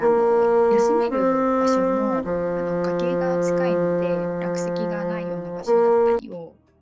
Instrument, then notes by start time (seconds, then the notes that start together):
bassoon
0.00 A#3
1.10 C4
2.24 F3
5.65 A#3